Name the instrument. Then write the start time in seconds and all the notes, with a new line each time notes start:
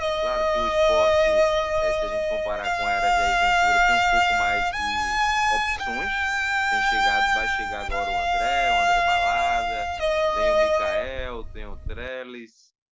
violin
0.00 D#5
2.63 F5
4.72 G#5
5.78 G5
7.90 F5
9.99 D#5